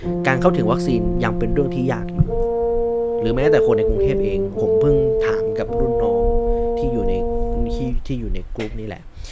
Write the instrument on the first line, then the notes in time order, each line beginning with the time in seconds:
tuba
0.03 F3
2.26 A#3
3.38 A3
3.94 G3
4.54 A3
5.68 A#3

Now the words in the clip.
การเข้าถึงวัคซีนยังเป็นเรื่องที่ยากอยู่หรือแม้แต่คนในกรุงเทพเอง ผมเพิ่งถามกับรุ่นน้องที่อยู่ในที่ที่อยู่ในกลุ่มนี้แหละ